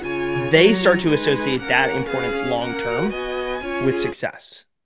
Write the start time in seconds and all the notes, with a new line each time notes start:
0.00 C#3 F4 C#5 G#5
0.53 F#3 F#4 A#5
0.79 F4
1.02 G#3 D#4 B4 G#5
1.55 A#3 C#4 A#4 F#5
2.04 B3 G#4 F5
2.34 C#4
2.59 A#3 A#4 F#5
2.84 F#4
3.10 B3 D#5 G#5
3.61 C#4 F4 C#5
3.88 G#4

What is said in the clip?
they start to associate that importance long term with success.